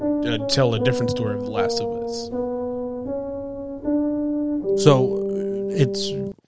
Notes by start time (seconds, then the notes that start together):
0.00 D4
0.37 C#4
0.77 B3
1.53 A#3
2.31 B3
3.05 C#4
3.84 D4
4.63 G3